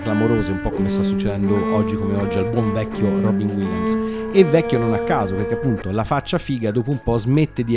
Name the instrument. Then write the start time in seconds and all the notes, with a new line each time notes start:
double bass
0.00 D4
0.75 G3
1.47 A3
2.20 A#3
2.56 A3
2.93 G3
3.64 A3
4.34 A#3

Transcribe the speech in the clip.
clamorose, un po' come sta succedendo oggi come oggi al buon vecchio Robin Williams. E vecchio non a caso, perché appunto la faccia figa dopo un po' smette di